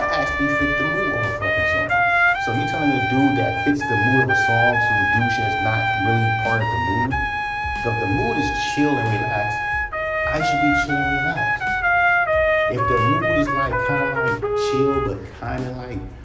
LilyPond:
\new Staff \with { instrumentName = "trumpet" } { \time 4/4 \tempo 4 = 127 d''2. dis''4 | f''4 g''2. | gis''4 g''4 gis''4 g''4~ | g''2 ais''4 gis''4~ |
gis''1~ | gis''4 dis''4 f''4 fis''4 | gis''8 fis''8 f''4 dis''4 cis''4 | dis''8 cis''8 b'4 ais'8 gis'4. | }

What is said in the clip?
actually fit the mood of a fucking song. So you telling a dude that fits the mood of a song to do shit that's not really part of the mood? If the mood is chill and relaxed, I should be chill and relaxed. If the mood is like kind of like chill, but kind of like